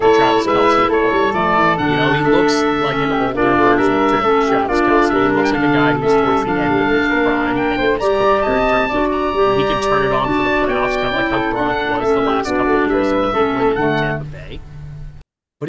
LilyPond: <<
  \new Staff \with { instrumentName = "oboe" } { \time 4/4 \tempo 4 = 135 cis''4 e''4 cis''4 d''4 | fis''4 e''2~ e''8 d''8~ | d''8 e''2 d''4 e''8 | f''16 g''16 f''4 e''4 f''4.~ |
f''4 g''4 ais''4 a''4~ | a''8 ais''2~ ais''8 a''4 | g''2 fis''4 e''4 | d''4 e''2 fis''4 | }
  \new Staff \with { instrumentName = "flute" } { \time 4/4 a'4 b'4 a'2~ | a'2. g'8 f'8~ | f'8 ais'4 a'8 g'8 f'4 ais'8~ | ais'8 a'2.~ a'8 |
ais'4. c''8 d''4 dis''4 | d''1~ | d''4. a'2 g'8 | fis'4 b'4 a'2 | }
  \new Staff \with { instrumentName = "clarinet" } { \time 4/4 e'2. a4 | d'2~ d'8 cis'4 d'8~ | d'4. cis'4 d'4.~ | d'4. cis'4 d'4.~ |
d'2 g'2 | fis'4 g'2 fis'4~ | fis'4 e'4 d'4 cis'4 | d'2 cis'4 a4 | }
  \new Staff \with { instrumentName = "tuba" } { \time 4/4 a4 gis4 a8 g8 f8 e8 | d4 a2~ a8 ais8 | a8 g4 a4 ais8 a8 g8~ | g8 d4 a8 g8 f8 g8 a8 |
ais4. a8 g4 c'4 | d'4 g2 d'4 | b4 cis'4 d'4 a4 | b8 a8 g4 a4 d4 | }
>>